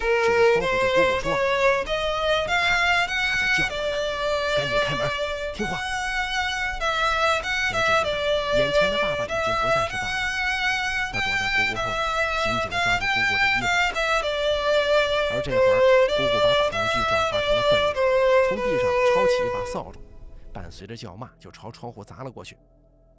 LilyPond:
\new Staff \with { instrumentName = "violin" } { \time 4/4 \tempo 4 = 97 ais'4 c''4 cis''4 dis''4 | f''4 fis''4 d''2~ | d''4 fis''2 e''4 | fis''8 e''8 d''2 e''4 |
fis''2 g''4 e''4~ | e''8 f''8 g''4 f''8 e''8 d''4~ | d''4 c''4 d''4 e''4 | d''4 c''4 b'2 | }